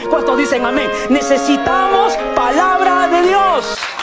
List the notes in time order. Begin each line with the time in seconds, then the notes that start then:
0.00 A#3 F4 A#4 C#5
0.54 G#3 G#4 C5 D#5
1.09 C#4 C#5 F5
1.61 C4 A#4 G5
1.89 A#3
2.15 C4 G#4 D#5 G#5
2.68 C#4 C#5 F5
3.23 G#3 C5 D#5
3.52 A#4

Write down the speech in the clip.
¿Cuántos dicen amén? Necesitamos palabra de Dios.